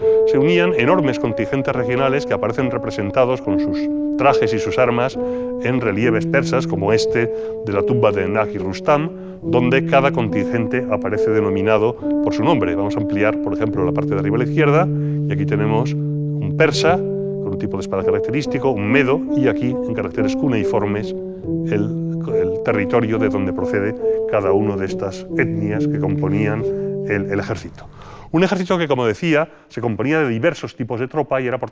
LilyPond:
\new Staff \with { instrumentName = "tuba" } { \time 4/4 \tempo 4 = 70 a4 d'8 cis'8 b4 cis'4 | d'4 a4 b4 e4 | a4 gis4 fis4 e4 | b4 a4 d'2 |
d2.~ d8 g8~ | g4 a8 b8 c'8 d'8 b8 c'8 | g8 fis8 e4 a8 b8 c'8 b8 | a8 g8 fis8 e8 d4 g4 | }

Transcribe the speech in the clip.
se unían enormes contingentes regionales que aparecen representados con sus trajes y sus armas en relieves persas, como este de la tumba de Nagi Rustam, donde cada contingente aparece denominado por su nombre. Vamos a ampliar, por ejemplo, la parte de arriba a la izquierda, y aquí tenemos un persa, con un tipo de espada característico, un medo, y aquí, en caracteres cuneiformes, el, territorio de donde procede cada una de estas etnias que componían el, el, ejército. Un ejército que, como decía, se componía de diversos tipos de tropa y era, por